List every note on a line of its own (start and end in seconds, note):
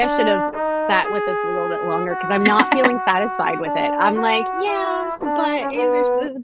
0.00 0.53 D4
0.54 1.04 D#4
1.04 2.08 G#4
2.09 3.64 F#4
3.64 4.15 D4
4.15 4.66 F#4
4.66 5.19 E4
5.24 5.59 D4
5.59 5.72 C#4
5.75 6.27 B3